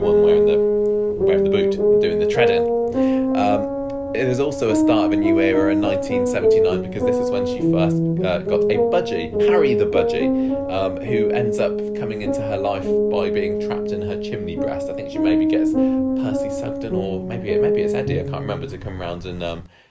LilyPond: \new Staff \with { instrumentName = "tuba" } { \time 4/4 \tempo 4 = 103 gis2 g4 gis4 | ais4 c'4 cis'2 | dis'4 e'8 dis'8 cis'8 b8 a8 fis8 | b4 e4 fis8 gis8 ais4 |
gis4 ais8 c'8 cis'4 gis4~ | gis4 cis'4 gis2~ | gis4 cis'4 dis'4 c'4 | cis'4 fis4 gis4 cis4 | }